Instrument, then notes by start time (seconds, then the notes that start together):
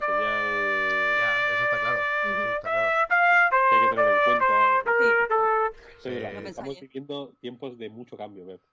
trumpet
0.00 D5
2.65 E5
3.10 F5
3.51 C5
3.96 D5
4.40 C5
4.86 A#4
5.29 A4